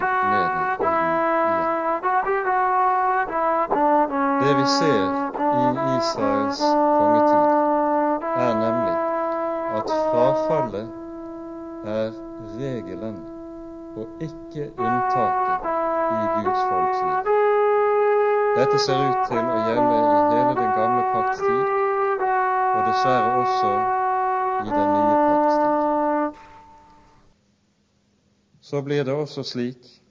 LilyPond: \new Staff \with { instrumentName = "trombone" } { \time 4/4 \tempo 4 = 73 fis'4 e'4. fis'16 g'16 fis'4 | e'8 d'8 cis'4. d'8 e'8 cis'8 | d'2 e'2 | dis'4 e'2.~ |
e'2 fis'4 e'4 | fis'4 gis'2 fis'8 e'8 | d'4 fis'4 g'4 fis'4~ | fis'2 d'2 | }